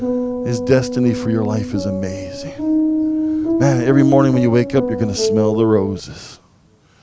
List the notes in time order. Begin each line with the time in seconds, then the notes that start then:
0.00 B3
1.73 C#4
2.58 D#4
3.44 E4
3.85 D#4
4.32 C#4
4.75 B3
5.16 A3